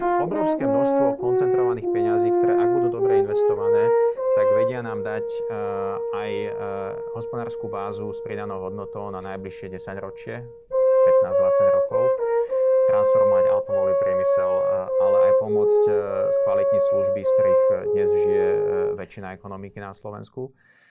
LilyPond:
\new Staff \with { instrumentName = "horn" } { \time 4/4 \tempo 4 = 101 f'8 dis'8 cis'4 fis'4 f'4~ | f'4 g'8 gis'8 ais'4 c''4 | ais'1~ | ais'1~ |
ais'2 c''4 cis''4 | c''8 ais'8 c''2 cis''4~ | cis''4 c''4 gis'4 cis''4~ | cis''4 c''4 gis'2 | }